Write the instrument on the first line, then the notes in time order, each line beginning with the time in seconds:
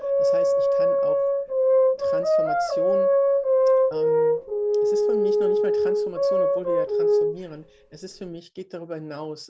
horn
0.00 C#5
1.48 C5
1.98 C#5
2.22 D#5
2.46 F5
2.69 C#5
3.42 C5
3.92 A#4
4.47 G#4
6.13 C#5
6.63 C5
6.87 G#4